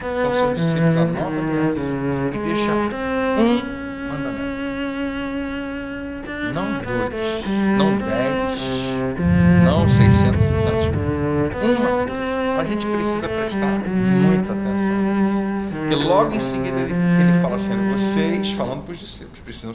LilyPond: \new Staff \with { instrumentName = "cello" } { \time 4/4 \tempo 4 = 103 b4 e4 dis4 cis4 | gis4 c'4 cis'2~ | cis'2~ cis'8. d'8 cis'8 b16~ | b16 a8 g4 c'4 c4 f16~ |
f8. g4 a4 d4 b16~ | b8. c'4 gis4 a8 g8 fis16~ | fis8. g2~ g16 dis8 d8 | c4 f4 g2 | }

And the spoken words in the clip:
com seus discípulos a nova aliança e deixa um mandamento. Não dois, não dez, não seiscentos e tantos. Uma coisa. A gente precisa prestar muita atenção nisso. Porque logo em seguida ele, que ele fala assim, vocês, falando para os discípulos, precisam